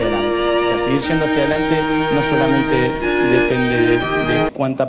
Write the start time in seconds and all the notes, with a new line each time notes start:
0.00 A#3 F4 D5 A#5
0.99 D#4 A#4 G5
1.52 D#3
3.00 D4 F4 G#5
3.49 D#4 G5
3.76 F4
3.99 D#3 G4 D#5
4.25 G#4